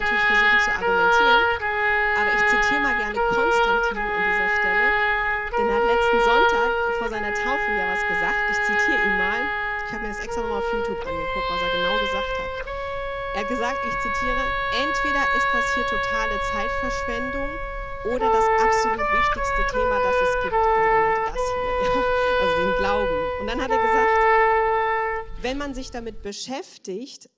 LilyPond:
\new Staff \with { instrumentName = "oboe" } { \time 4/4 \tempo 4 = 76 gis'4 ais'4 gis'2 | ais'4 gis'2 ais'4~ | ais'4 gis'2.~ | gis'4 ais'4 c''2 |
cis''1~ | cis''2. a'4 | d''8 cis''8 b'4 a'4 b'4~ | b'2 a'2 | }